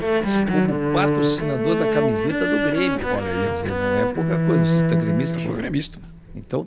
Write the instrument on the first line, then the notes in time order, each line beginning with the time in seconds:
cello
0.00 A3
0.23 G3
0.49 F#3
0.68 D3
1.40 A3
2.29 D4
2.75 C#4
3.02 B3
3.18 A#3
3.68 B3
4.15 E3